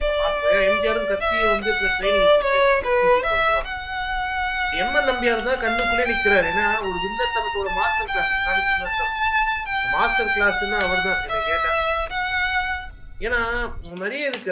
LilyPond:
\new Staff \with { instrumentName = "violin" } { \time 4/4 \tempo 4 = 149 d''2. e''4 | fis''4 d''4 cis''4 b'4 | e''4 fis''2.~ | fis''2 f''4 g''4 |
a''4 ais''2 a''4 | g''2 a''2 | g''2 fis''2 | e''2 fis''2 | }